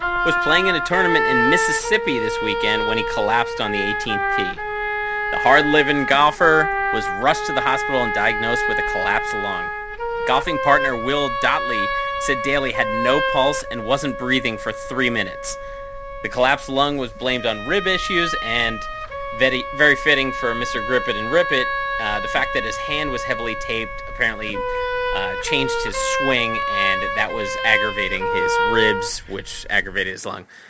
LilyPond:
\new Staff \with { instrumentName = "oboe" } { \time 4/4 \tempo 4 = 66 f'4 a'4 ais'2 | gis'8 g'8 gis'2 g'4 | gis'2. ais'8 c''8 | cis''2 c''4 cis''4~ |
cis''2. dis''4~ | dis''4 cis''2.~ | cis''2. b'4 | ais'8 c''8 cis''4 c''4 ais'4 | }